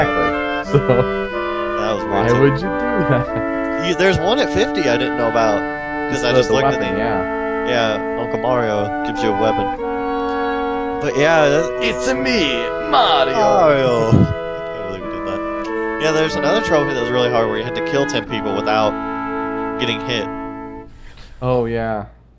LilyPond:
<<
  \new Staff \with { instrumentName = "flute" } { \time 4/4 \tempo 4 = 92 f''4 e''4 d''4 c''4 | d''4 e''4 fis''2~ | fis''2 e''2~ | e''4 fis''4 g''4 fis''4~ |
fis''4 dis''4. e''4.~ | e''2. d''4 | cis''4 d''8 cis''8 b'2 | a'1 | }
  \new Staff \with { instrumentName = "oboe" } { \time 4/4 d''8 c''8 b'2 a'4 | g'4 a'2.~ | a'1~ | a'2 b'4 cis''4~ |
cis''4 b'2.~ | b'1 | a'2. gis'4 | e'1 | }
  \new Staff \with { instrumentName = "clarinet" } { \time 4/4 a'4 g'4 f'4 e'4 | d'4 e'4 d'2~ | d'2 cis'2~ | cis'4 d'2 cis'4~ |
cis'4 fis'2 gis'4~ | gis'2. e'4~ | e'4 d'8 e'8 fis'4 e'8 d'8 | cis'1 | }
  \new Staff \with { instrumentName = "bassoon" } { \time 4/4 d'4 g4 gis4 a4 | b4 cis'4 d'2 | d2 a2~ | a4 d'4 b4 ais4~ |
ais4 b4 b,4 e4~ | e2. gis4 | a8 gis8 fis8 e8 d4 e4 | a,1 | }
>>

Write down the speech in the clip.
exactly. So That was weird. why too. would you do that? You, there's one at fifty I didn't know about because I just the looked weapon, at the yeah. yeah. Uncle Mario gives you a weapon. But yeah, It's a me, Mario. Mario. I can't believe we did that. Yeah, there's another trophy that was really hard where you had to kill ten people without getting hit. Oh yeah.